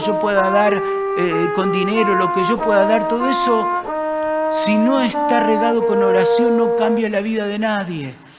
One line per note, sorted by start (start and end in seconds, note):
0.00 0.32 D#4
0.35 0.64 F4
0.64 1.28 G4
1.30 1.61 G#4
1.61 1.93 G4
1.94 2.57 F4
2.59 3.19 D#4
3.19 3.83 F4
3.86 5.12 D#4
5.12 5.76 D4
5.76 7.03 A#3